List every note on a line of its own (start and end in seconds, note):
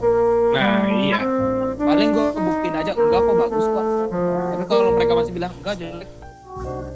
0.00 0.58 A#3
0.58 1.17 G3
1.17 1.76 C4
1.78 2.34 D4
2.34 2.93 D#4
2.95 3.49 A#3
3.49 4.08 A3
4.10 4.68 F3
4.68 5.27 A#3